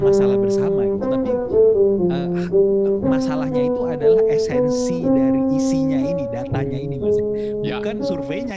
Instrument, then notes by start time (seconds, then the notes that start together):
tuba
0.00 G3
1.00 C4
1.24 B3
1.51 A3
1.74 G3
1.98 F3
2.50 G3
3.02 C4
3.51 B3
4.00 A3
4.51 B3
5.03 C4
6.00 C#4
6.51 C#3
7.00 G#3
7.99 C#4